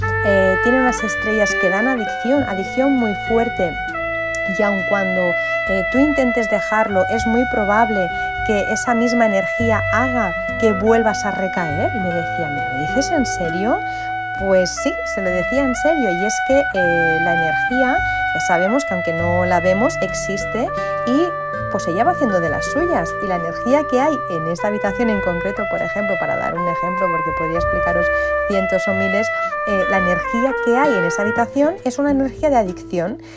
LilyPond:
\new Staff \with { instrumentName = "trumpet" } { \time 4/4 \tempo 4 = 61 a'4 d''4 fis''2 | e''2. fis''4~ | fis''4 e''2 fis''4~ | fis''2. e''4 |
fis''4 g''4 fis''4 e''4~ | e''4 d''2.~ | d''4 b'4 e''4 c''4 | d''4 e''4 d''8. c''16 ais'4 | }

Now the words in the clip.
eh, tiene unas estrellas que dan adicción, adicción muy fuerte. Y aun cuando eh, tú intentes dejarlo, es muy probable que esa misma energía haga que vuelvas a recaer. Y me decía, ¿me lo dices en serio? Pues sí, se lo decía en serio, y es que eh, la energía, ya sabemos que aunque no la vemos, existe y pues ella va haciendo de las suyas. Y la energía que hay en esta habitación en concreto, por ejemplo, para dar un ejemplo, porque podría explicaros cientos o miles, eh, la energía que hay en esa habitación es una energía de adicción